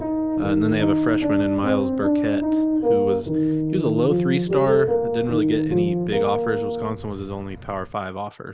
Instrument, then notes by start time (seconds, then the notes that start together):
tuba
0.00 D#4
0.41 D#3
0.79 D#4
1.21 D4
1.63 C4
2.02 D4
2.41 D#4
2.82 A#3
3.26 D#3
4.07 F3
4.49 G3
4.66 A3
4.87 A#3
5.28 D#3
5.69 F3
6.11 A#3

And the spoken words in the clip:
Uh, and then they have a freshman in Myles Burkett, who was he was a low three star. Didn't really get any big offers. Wisconsin was his only Power Five offer.